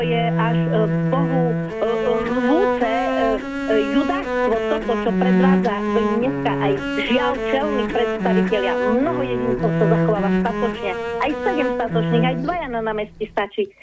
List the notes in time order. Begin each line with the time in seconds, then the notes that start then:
0.00 E3
1.69 A3
2.27 B3
2.81 C4
3.41 C#4
4.23 B3
4.53 A3
4.83 G#3
5.07 F#3
5.65 G#3
6.21 C#3
6.78 C#4
7.06 B3
7.35 A3
7.61 G#3
7.91 A3
8.19 F#3
8.48 B3
9.01 B2
9.58 E3
10.17 F#3
10.46 G#3
10.74 A#3
11.30 B3
11.89 E3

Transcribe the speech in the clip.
je až e, Bohu e, rvúce E, judáštvo, toto, čo predvádza dneska aj žiaľ čelní predstavitelia, mnoho jedincov sa zachováva statočne, aj sedem statočných, aj dvaja na námestí stačí.